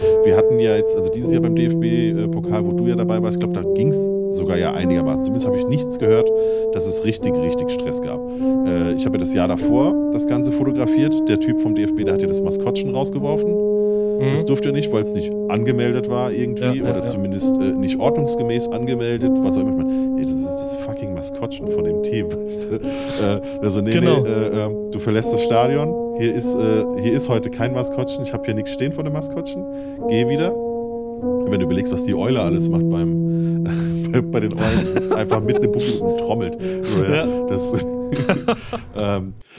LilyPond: \new Staff \with { instrumentName = "tuba" } { \time 4/4 \tempo 4 = 50 a4 e4 f4 g4 | c'8 b8 a4 b4 c'4 | d'4 dis'4 g4 gis4~ | gis2 cis'8 c'8 ais4 |
c'4 cis'4 gis4 cis'4 | gis4 ais4 b4 cis'4~ | cis'4 ais4 b4 e4~ | e4 fis8 gis8 ais8 fis8 b4 | }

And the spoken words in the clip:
Wir hatten ja jetzt, also dieses Jahr beim DFB-Pokal, wo du ja dabei warst, ich glaube, da ging es sogar ja einigermaßen. Zumindest habe ich nichts gehört, dass es richtig, richtig Stress gab. Äh, ich habe ja das Jahr davor das Ganze fotografiert. Der Typ vom DFB, der hat ja das Maskottchen rausgeworfen. Das Mhm. durfte er nicht, weil es nicht angemeldet war irgendwie Ja, oder ja. zumindest äh, nicht ordnungsgemäß angemeldet, was auch immer. Ich meine, ey, das ist das fucking Maskottchen von dem Team, weißt du? Äh, also, nee, Genau. nee, äh, äh, du verlässt das Stadion. Hier ist, äh, hier ist heute kein Maskottchen. Ich habe hier nichts stehen von dem Maskottchen. Geh wieder. Wenn du überlegst, was die Eule alles macht beim, bei, bei den Eulen, sitzt einfach mitten im Publikum und trommelt. So, ja, Ja. Das, ähm,